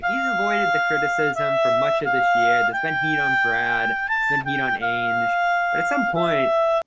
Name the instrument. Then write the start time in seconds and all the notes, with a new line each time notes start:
clarinet
0.02 F5
1.35 E5
2.04 F5
2.72 G5
4.08 A5
4.44 G5
4.80 F5
6.15 E5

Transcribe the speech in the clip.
He's avoided the criticism for much of this year. There's been heat on Brad, there's been heat on Ainge. But at some point,